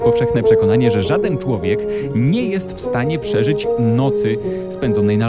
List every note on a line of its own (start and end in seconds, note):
0.00 0.40 A#3
0.42 0.82 A3
0.82 1.02 A#3
1.03 1.21 G#3
1.21 1.61 F#3
1.61 2.01 G#3
2.01 2.39 C#3
2.39 2.79 F#3
2.83 3.02 B3
3.02 3.22 A#3
3.22 3.62 G#3
3.63 4.00 A#3
4.00 4.40 G#3
4.43 4.83 F#3
4.83 5.22 G#3